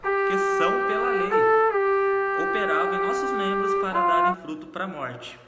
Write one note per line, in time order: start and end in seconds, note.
0.03 1.30 G4
1.30 1.71 A4
1.71 3.89 G4
3.93 4.34 F4